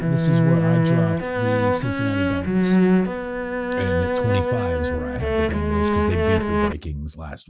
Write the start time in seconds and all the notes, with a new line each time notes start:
0.00 E3
1.20 B3
1.82 C#4
2.45 F#3
3.06 B3
5.20 A3
5.52 G#3
6.12 A3
6.40 G#3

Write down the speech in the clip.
This is where I dropped the Cincinnati Bengals. And at 25 is where I have the Bengals because they beat the Vikings last